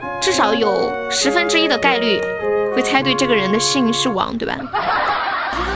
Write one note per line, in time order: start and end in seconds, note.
0.00 0.31 C#4
0.00 0.60 F4
0.00 2.40 C#5
0.00 0.59 G#5
0.32 0.61 C4
0.60 1.21 A#3
0.60 1.19 F#4
0.60 1.21 F#5
1.20 1.80 G#3
1.20 1.79 G#4
1.20 1.51 F5
1.51 3.00 D#5
1.80 2.39 F#3
1.80 2.38 A#4
2.38 2.98 G#3
2.38 2.68 G#4
2.38 2.99 C5
2.70 3.00 F#4
2.98 4.16 C#3
2.98 4.19 F4
2.98 4.19 G#4
2.98 4.19 C#5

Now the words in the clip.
至少有十分之一的概率会猜对这个人的姓是王，对吧？